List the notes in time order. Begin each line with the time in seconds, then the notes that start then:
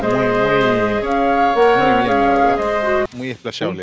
0.00 G#3 G#4 C5 D#5
1.01 C#4 C#5 F5
1.54 A#3 A#4 F#5
1.78 C4
2.04 C#4 G#4 F5
2.57 G#3 C5 D#5
2.82 F#4